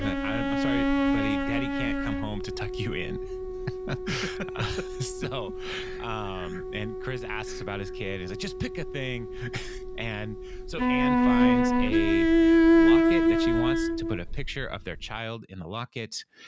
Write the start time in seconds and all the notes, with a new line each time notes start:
0.00 C#4
2.26 F#4
10.78 B3
11.91 E4